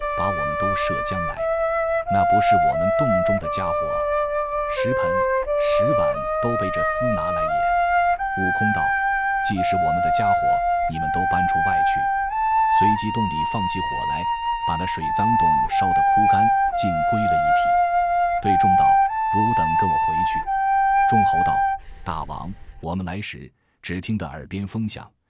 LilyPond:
\new Staff \with { instrumentName = "flute" } { \time 4/4 \tempo 4 = 88 d''2 e''4 f''4 | e''4 d''2 c''4 | d''4 dis''2 f''4 | g''2 f''2 |
g''2 a''4 ais''4~ | ais''2 a''4 g''4~ | g''8 f''2~ f''8 g''4 | a''2 g''2 | }